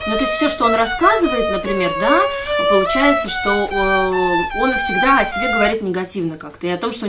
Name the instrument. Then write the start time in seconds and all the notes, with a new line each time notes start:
violin
0.00 D#5
0.63 E5
0.83 F#5
1.00 E5
1.23 D#5
1.64 C#5
2.45 D5
2.86 E5
3.27 F#5
3.70 G5
4.11 A5
4.50 G5
5.31 F5